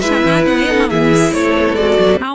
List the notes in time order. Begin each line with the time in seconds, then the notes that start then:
0.00 G#3 E4 B4 E5
0.24 E3
0.45 B3 F#5
0.68 D#4 A4
0.89 E3 E4 G#4 E5
1.31 A3 A4 C#5
1.75 G#3 F#4 D5
1.98 F#3